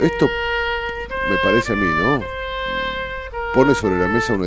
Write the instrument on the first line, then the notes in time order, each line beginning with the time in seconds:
oboe
0.00 A#4
1.09 C5
1.64 D5
2.20 C5
3.32 A#4
3.82 A4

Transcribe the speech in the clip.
esto me parece a mí, ¿no? Pone sobre la mesa una